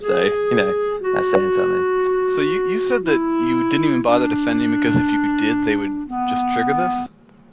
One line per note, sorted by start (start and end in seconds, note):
0.00 1.00 G#4
1.00 3.02 F#4
3.02 4.04 E4
4.05 6.07 D4
6.07 7.06 B3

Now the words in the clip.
So you know that's saying something. So you, you said that you didn't even bother defending because if you did, they would just trigger this.